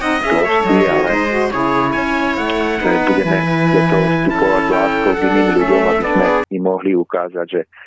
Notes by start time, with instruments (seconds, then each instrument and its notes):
0.00 cello C4, saxophone D#4, viola D#5, trumpet F#5
0.22 cello C#4, saxophone G#4, trumpet E5
0.42 cello A3, saxophone A4, viola C#5
0.64 cello F#3, trumpet D#5
0.86 cello D#3, saxophone F#4
1.07 cello G#3, saxophone D#4, viola C5
1.30 saxophone F#4
1.50 cello C#3, saxophone E4, viola G#4, trumpet C#5
1.92 cello C#4, viola C#5, trumpet G#5
2.36 cello A3, trumpet F#5
2.78 cello B3, saxophone D#4, viola B4
3.21 cello E3, saxophone E4, trumpet G#5
4.29 cello C#4, viola A4, trumpet A5
4.72 trumpet G5
5.14 saxophone D4, cello D4, trumpet F#5
5.55 cello A3, saxophone C#4, trumpet E5
6.01 cello B3, saxophone D4, trumpet D5
6.23 viola G#4